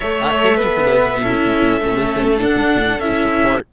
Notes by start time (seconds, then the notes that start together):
0.00 A3 A4 C#5 E5
0.57 B3 B4
1.22 C#4 E4 A4
1.80 A3 C#4
2.38 D4 F#5
2.99 C#4 E4 E5